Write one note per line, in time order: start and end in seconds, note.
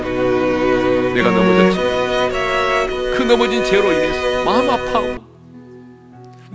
0.00 1.18 B2
0.00 1.14 D#4
0.00 1.17 F#4
0.00 1.16 B4
1.16 1.75 F#3
1.16 5.17 F#4
1.16 1.75 A#4
1.16 1.73 C#5
1.73 2.30 B3
1.73 2.30 B4
1.73 2.30 D#5
2.30 2.87 A#3
2.30 2.87 C#5
2.30 2.87 E5
2.87 5.17 B3
2.87 5.17 B4
2.87 5.16 D#5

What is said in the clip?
내가 넘어졌지만 그 넘어진 죄로 인해서 마음 아파하고